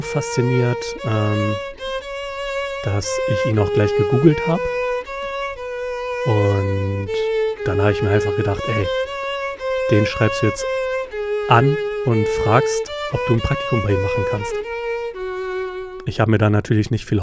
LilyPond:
\new Staff \with { instrumentName = "violin" } { \time 4/4 \tempo 4 = 119 ais'2 cis''4. c''8 | cis''2 c''4 gis'4~ | gis'8 ais'8 b'4 cis''4 b'4~ | b'2 a'4 gis'4~ |
gis'4 cis''8 c''8 cis''4 c''4 | cis''4 c''4 gis'2 | a'4. d''8 b'8 cis''4 b'8~ | b'8 ais'16 gis'16 ais'4 fis'2 | }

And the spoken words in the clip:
fasziniert, ähm, dass ich ihn auch gleich gegoogelt habe. Und dann habe ich mir einfach gedacht, ey, den schreibst du jetzt an und fragst, ob du ein Praktikum bei ihm machen kannst. Ich habe mir da natürlich nicht viel